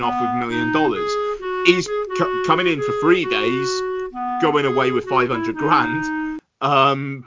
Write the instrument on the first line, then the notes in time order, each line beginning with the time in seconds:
clarinet
0.00 B3
0.49 D#4
0.92 G#4
1.38 F#4
1.84 G#4
2.07 F#4
2.74 G#4
3.20 F#4
4.10 B3
4.57 G#4
5.03 F#4
5.30 E4
5.52 D#4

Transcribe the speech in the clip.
off with a million dollars. He's c- coming in for three days, going away with 500 grand. Um,